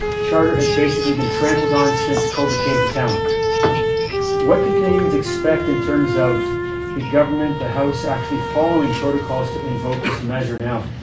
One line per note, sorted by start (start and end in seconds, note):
0.00 1.17 G#4
1.17 2.33 A4
2.34 2.92 B4
2.92 4.09 A4
4.11 5.24 G4
5.24 6.99 F4
7.00 10.17 A#4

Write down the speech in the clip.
charter has basically been trampled on since COVID came to town. What can Canadians expect in terms of the government, the House actually following protocols to invoke this measure now,